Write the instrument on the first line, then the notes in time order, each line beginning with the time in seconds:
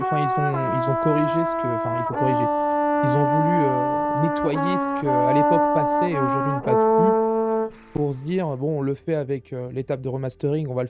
trombone
0.00 F#4
0.53 E4
2.14 D4
4.54 C#4
5.04 D4
6.10 C#4
6.65 A3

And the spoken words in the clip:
Enfin, ils ont, ils ont corrigé ce que. Enfin, ils ont corrigé. Ils ont voulu euh, nettoyer ce que à l'époque passait et aujourd'hui ne passe plus. Pour se dire, bon, on le fait avec euh, l'étape de remastering, on va le